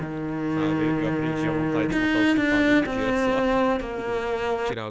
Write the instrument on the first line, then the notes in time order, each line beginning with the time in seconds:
cello
0.00 D#3
1.92 D#4
2.36 D4
2.85 C4
3.80 A#3